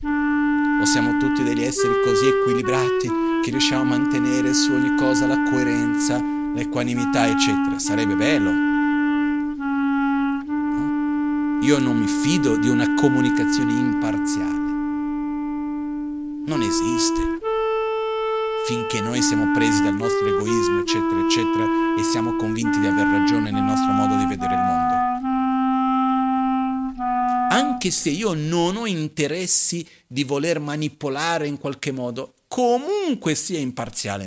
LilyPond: \new Staff \with { instrumentName = "clarinet" } { \time 4/4 \tempo 4 = 69 d'2 g'4 fis'8 e'8 | d'1 | cis'4 d'2 cis'4 | d'1~ |
d'2. e'4 | a'2 d'4 g'8 f'8 | e'2 d'4 c'4 | b4 c'2 b4 | }